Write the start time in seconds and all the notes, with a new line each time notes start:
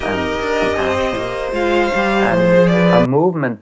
0.00 D#4 G4 A#4 D#5
0.41 D4
0.76 C4 C5
1.15 A#3
1.52 G#3 F4 F5
1.94 G3 G4
2.29 F3 G#4 C5
2.67 B4 D5